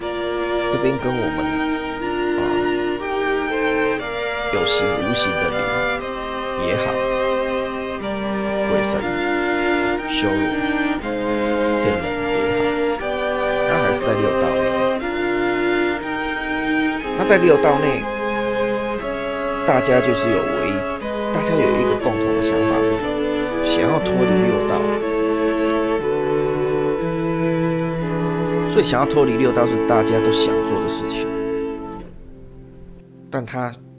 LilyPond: <<
  \new Staff \with { instrumentName = "violin" } { \time 4/4 \tempo 4 = 60 d''4 g''4 ais''4 g''4 | f''4 g''8 f''8 dis''2 | d''4 f''4 g''4 f''4~ | f''4 g''4 dis''4 f''4 |
g''4 gis''2 e''4~ | e''4 dis''4 cis''4 d''4~ | d''4 cis''4 b'2~ | b'4 a'2. | }
  \new Staff \with { instrumentName = "violin" } { \time 4/4 ais'2.~ ais'8 c''8 | d''2 c''2 | ais'2. c''4 | ais'4 d''4 c''4 ais'4~ |
ais'4 gis'4 c''4 cis''4~ | cis''4 b'4 a'4. gis'8 | a'1 | gis'4 e'2. | }
  \new Staff \with { instrumentName = "viola" } { \time 4/4 f'4 dis'4 f'4 g'8 a'8 | ais'8 gis'8 g'2.~ | g'4 f'4 dis'8 d'8 dis'4 | d'4 g'2 f'4 |
dis'2 gis'2~ | gis'4. fis'8 e'4 d'8 e'8 | fis'4 e'4 fis'4 e'4 | d'4 cis'2. | }
  \new Staff \with { instrumentName = "cello" } { \time 4/4 ais4 dis'4 d'4 dis'4 | ais4 b4 c'2 | g4 d'4 dis'4 gis4 | ais4 b4 c'4 d'4 |
dis'4 c'4 gis4 cis'4~ | cis'4 gis4 a4 b4 | fis8 gis8 a4 d4 e4~ | e4 a2. | }
>>